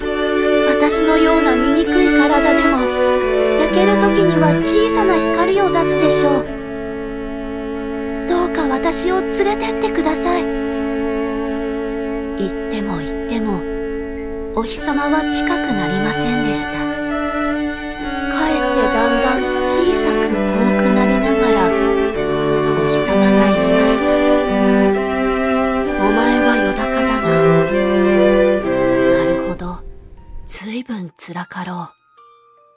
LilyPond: <<
  \new Staff \with { instrumentName = "violin" } { \time 4/4 \tempo 4 = 65 d''4 e''4 fis''8 e''8 d''4~ | d''4 cis''4 d''4 e''4~ | e''1~ | e''1 |
fis''2~ fis''8 e''8 fis''4~ | fis''2 e''2 | d''2. e''4 | g''4 e''4 d''4 c''4 | }
  \new Staff \with { instrumentName = "violin" } { \time 4/4 a'2. b'4~ | b'4 a'2.~ | a'1~ | a'1~ |
a'1 | cis''4 fis'4 b'4 a'8 g'8 | fis'4 g'2.~ | g'4. c''4 b'8 g'4 | }
  \new Staff \with { instrumentName = "viola" } { \time 4/4 fis'4 e'4 d'8 e'8 fis'4 | e'2 fis'4 cis'4~ | cis'1~ | cis'1 |
d'1 | cis'4 d'2 cis'4 | a4 b8 c'8 d'8 b8 c'4 | d'4 c'8 g'8 f'4 e'4 | }
  \new Staff \with { instrumentName = "cello" } { \time 4/4 d'4 cis'4 d'8 cis'8 b8 a8 | g8 e8 a4 d4 a4~ | a1~ | a1 |
d'4 d4 d'4. cis'8 | b8 ais8 b8 a8 g4 a4 | d4 g8 a8 b8 g8 c'4 | b4 c'8 e8 g4 c4 | }
>>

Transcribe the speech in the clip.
私のような醜い体でも、焼ける時には小さな光を出すでしょう。どうか私を連れてってください。言っても言っても、お日様は近くなりませんでした。かえってだんだん小さく遠くなりながら、お日様が言いました。お前はよだかだな。なるほど。ずいぶん辛かろう。